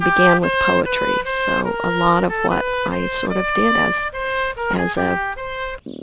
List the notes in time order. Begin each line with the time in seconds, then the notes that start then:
0.00 G4
0.42 C5
0.84 B4
1.25 C5
1.64 A#4
2.29 A4
2.50 B4
2.91 C5
3.29 D5
4.13 C5
4.56 A#4
4.76 G#4
4.96 G4
5.36 C5